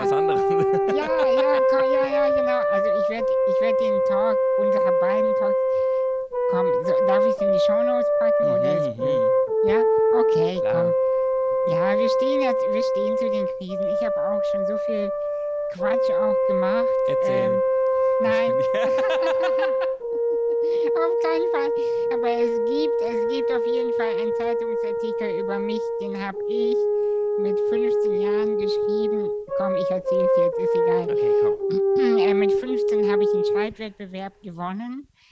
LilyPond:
\new Staff \with { instrumentName = "horn" } { \time 4/4 \tempo 4 = 57 g'4 c''4 d''4 c''4~ | c''2 b'8 c''8 d''4~ | d''8 c''8 a'4 c''2~ | c''4 d''2 c''4~ |
c''2. ais'4~ | ais'1~ | ais'4 gis'2. | cis''8 c''8 ais'8 gis'8 g'4 gis'4 | }